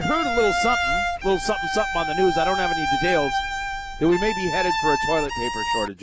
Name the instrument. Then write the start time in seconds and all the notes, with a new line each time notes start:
violin
0.00 F5
1.20 G5
4.11 A5
5.29 A#5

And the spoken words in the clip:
heard a little something, little something, something on the news. I don't have any details. That we may be headed for a toilet paper shortage